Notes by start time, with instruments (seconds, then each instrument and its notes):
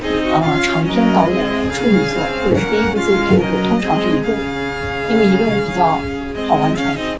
0.00 cello C4, viola D#4, violin G#4 D#5
0.23 violin F#4
0.41 viola C#4, cello C#4, violin F4 F5
0.83 cello F#3, violin A#4 D#5
1.26 cello G#3, viola C4, violin G#4
1.67 cello C#3, violin F5
1.73 viola C#4
2.14 cello C4
2.54 cello A#3, violin A#4 F#5
2.95 cello G#3, violin F4 F5
3.37 cello F#3, violin A#4 D#5
3.80 cello G#3, viola C4, violin G#4
4.23 cello C#3, viola C#4, violin F5
6.34 cello G#3, viola C4, violin D#5
6.75 viola C#4, cello C#4, violin F5
6.94 cello C4, viola D#4, violin D#5